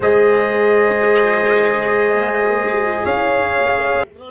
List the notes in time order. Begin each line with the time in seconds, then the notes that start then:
0.00 G#3 G#4 C5 D#5
3.04 C#4 C#5 F5